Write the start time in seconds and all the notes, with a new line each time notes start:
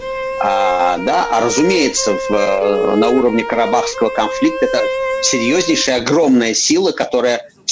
0.00 C5
0.95 A#4
1.95 C5
2.60 G#4
3.27 A#4
3.92 C5